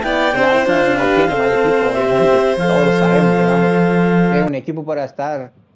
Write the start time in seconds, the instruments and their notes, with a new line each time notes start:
0.00 cello B3, horn E4, violin D5, clarinet G5
0.34 cello C4, horn D4, violin C5
0.52 horn E4
0.65 cello D4, horn F4, clarinet F5
0.97 horn G4, violin B4
1.28 cello C4, horn A4, violin C5
1.92 horn G4, clarinet E5
2.56 cello F3, horn A4, clarinet F5